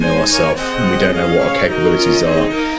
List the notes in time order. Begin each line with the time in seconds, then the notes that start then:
0.00 G#3 D#4 C5 G#5
0.29 A#3 C#5
0.54 C4 G#4 D#5 F#5
1.13 C#4 F5
1.40 C#5
1.66 D#4 F#4 A#4 D#5
1.94 C#4 F4
2.21 C4 D#4 G#4
2.51 A#3 A#4